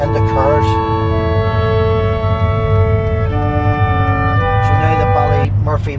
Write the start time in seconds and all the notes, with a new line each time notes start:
0.00 A3 E4 C#5 A5
1.09 E5
1.38 A4
3.27 D4 D5 F#5
3.84 C#4
4.36 B3 B4 G5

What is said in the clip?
into cars. So now the Ballymurphy